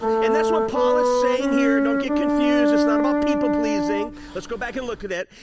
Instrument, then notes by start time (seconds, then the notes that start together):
bassoon
0.00 A3
0.73 B3
1.37 C#4
2.06 D4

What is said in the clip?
And that's what Paul is saying here. Don't get confused. It's not about people pleasing. Let's go back and look at it.